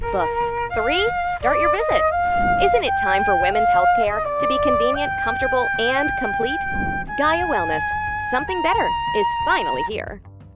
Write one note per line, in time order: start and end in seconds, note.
0.01 0.69 A#4
0.69 1.40 F5
1.41 1.76 D5
1.78 2.11 D#5
2.11 2.81 F5
2.86 3.52 G5
3.52 4.05 F5
4.07 4.24 D#5
4.24 4.94 D5
4.94 7.06 G5
7.06 8.47 G#5
8.47 9.88 A#5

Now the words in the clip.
Book, 3. Start your visit. Isn't it time for women's healthcare to be convenient, comfortable, and complete? Gaia Wellness something better is finally here.